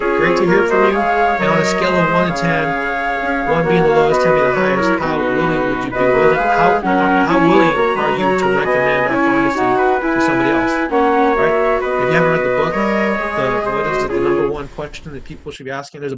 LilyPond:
<<
  \new Staff \with { instrumentName = "flute" } { \time 4/4 \tempo 4 = 132 cis''4. dis''8 f''4 dis''4~ | dis''4 f''2. | fis''8 f''8 dis''4 cis''4 b'4~ | b'4 dis''4 f''4 fis''4 |
gis''4 ais''2 gis''4~ | gis''4 fis''4 gis''2 | fis''4 e''4 dis''2~ | dis''2. cis''4 | }
  \new Staff \with { instrumentName = "trumpet" } { \time 4/4 gis'4 ais'8 c''8 cis''2 | c''4 cis''2.~ | cis''4 b'4. ais'8 fis'4~ | fis'4 b'2 ais'4 |
cis''4. b'8 cis''8 ais'8 dis''4 | cis''4. b'2~ b'8 | cis''2 b'2 | cis''2 c''4 gis'4 | }
  \new Staff \with { instrumentName = "viola" } { \time 4/4 f'4. fis'8 gis'4 ais'4 | gis'1 | fis'2~ fis'8 e'8 dis'4~ | dis'4 fis'4 gis'4 cis'4 |
e'4 fis'2. | e'4 fis'4 e'2 | cis'4 fis'2. | ais'4 gis'4. fis'8 f'4 | }
  \new Staff \with { instrumentName = "bassoon" } { \time 4/4 cis'8 c'8 ais4 gis4 fis4 | gis4 cis2 cis'8 b8 | ais4 b4 fis4 b,4~ | b,4 b8 ais8 gis4 fis4 |
cis'8 b8 ais8 gis8 fis4 b4 | cis'4 dis'4 e'2 | ais2 b2 | g4 gis2 cis4 | }
>>